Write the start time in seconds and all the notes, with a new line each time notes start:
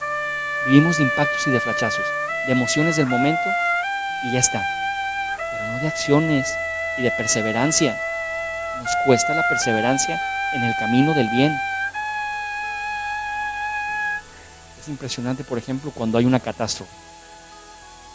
0.00 D5
2.28 E5
3.09 F5
3.83 G5
5.37 E5
8.84 F5
9.61 G5
11.93 G#5